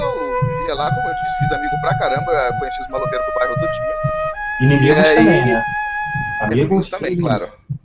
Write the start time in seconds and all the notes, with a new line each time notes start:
0.00 B4
0.74 F#5
2.89 D#5
4.33 G#5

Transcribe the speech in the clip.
Eu via lá, como eu disse, fiz amigo pra caramba. Conheci os maloqueiros do bairro tudinho. Inimigos E aí- também, né? Amigos também, e claro.